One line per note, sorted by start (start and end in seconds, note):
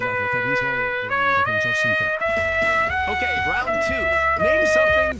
0.00 1.09 B4
1.09 1.45 C#5
1.45 2.18 D#5
2.20 2.89 E5
2.89 3.62 F#5
3.66 4.39 E5
4.39 5.12 D#5